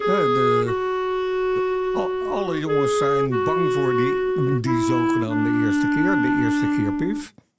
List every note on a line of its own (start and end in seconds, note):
0.00 0.64 G#4
0.64 2.62 F#4
2.65 3.28 G#4
3.28 4.60 F#4
4.64 5.26 E4
5.26 7.23 D4